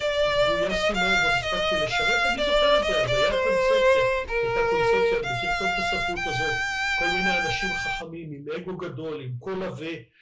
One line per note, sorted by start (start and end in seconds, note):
0.00 0.69 D5
0.69 0.92 D#5
0.94 1.42 F5
1.42 1.89 D#5
1.89 2.37 F5
2.37 2.82 D5
2.82 3.06 D#5
3.07 3.30 D5
3.30 4.25 C5
4.28 5.22 A#4
5.22 6.15 F5
6.15 8.02 G5